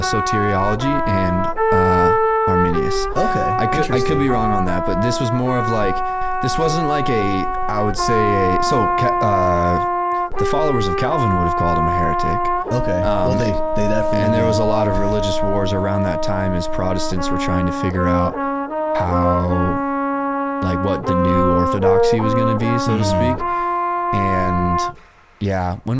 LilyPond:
\new Staff \with { instrumentName = "trombone" } { \time 4/4 \tempo 4 = 77 fis'4 e'4 a'4. g'8 | fis'4 g'8 fis'8 e'4 fis'4~ | fis'2~ fis'16 f'4.~ f'16~ | f'4~ f'16 g'4 f'4.~ f'16~ |
f'16 dis'2.~ dis'8.~ | dis'2 cis'4 c'8 cis'8 | dis'8 c'8 cis'2 c'4 | ais8 c'8 cis'8 dis'8 f'2 | }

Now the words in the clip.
soteriology and uh, Arminius. Okay, I could I could be wrong on that, but this was more of like this wasn't like a I would say a so uh, the followers of Calvin would have called him a heretic. Okay, well Um, they they definitely And there was a lot of religious wars around that time as Protestants were trying to figure out how, like, what the new orthodoxy was going to be, so to speak. And yeah, when